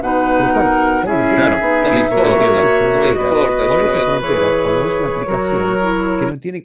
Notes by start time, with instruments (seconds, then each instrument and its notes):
0.00 bassoon B2, clarinet D#4, oboe B4, flute F#5
0.53 oboe A#4
1.05 bassoon C#4, clarinet E4, oboe G#4, flute E5
1.58 bassoon B3, clarinet D#4
2.09 bassoon A#3, clarinet F#4, oboe C#5
3.14 bassoon B3, oboe B4, flute D#5
4.21 bassoon E3, clarinet G#4, flute C#5
5.26 bassoon F#3, clarinet F#4, oboe A#4
5.81 clarinet E4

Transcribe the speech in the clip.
Pero Juan, ¿Sabes el tema? Claro. No sí, me importa. ¿Cuál es tu frontera? No me importa, ¿Cuál es no tu frontera cuando sos una aplicación que no tiene